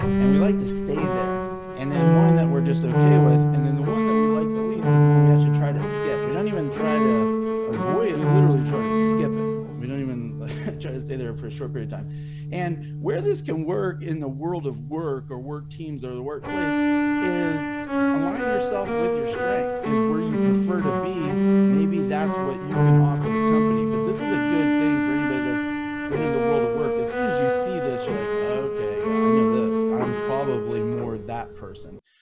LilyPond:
\new Staff \with { instrumentName = "double bass" } { \time 4/4 \tempo 4 = 62 g4 fis4 e4 d4 | a4 d4 gis4 a4 | fis8 d8 a4 d2~ | d1~ |
d4 d'4. cis'8 b8 ais8 | b8 a8 g8 fis8 g4 fis8 d8 | a4 d'2 ais4 | b4 gis4 a4 gis4 | }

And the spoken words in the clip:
and we like to stay there and then one that we're just okay with and then the one that we like the least is the one we actually try to skip. We don't even try to avoid it we literally try to skip it. We don't even try to stay there for a short period of time. And where this can work in the world of work or work teams or the workplace is align yourself with your strength is where you prefer to be. Maybe that's what you can offer the company. But this is a good thing for anybody that's been in the world of work, as soon as you see this, you're like, okay, yeah, I know this. I'm probably more that person.